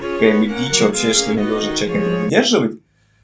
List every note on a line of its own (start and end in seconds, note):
0.00 0.23 C#4
0.00 0.22 F4
0.00 0.47 G#4
0.00 0.47 C#5
0.22 0.46 B3
0.22 0.45 D#4
0.46 0.69 A#3
0.46 0.70 C#4
0.46 0.91 A#4
0.46 0.92 F#5
0.70 0.94 F#3
0.70 0.93 A#3
0.91 1.14 G#3
0.91 1.15 B3
0.91 1.37 G#4
0.91 1.36 F5
1.14 1.37 A#3
1.14 1.38 C#4
1.36 1.62 B3
1.36 1.83 D#4
1.36 1.85 F#4
1.36 1.83 D#5
1.62 1.85 D#3
1.83 2.30 F3
1.83 2.29 G#3
1.83 2.30 G#4
1.83 2.30 C#5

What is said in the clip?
какая-нибудь дичь вообще, что не должен человек один выдерживать,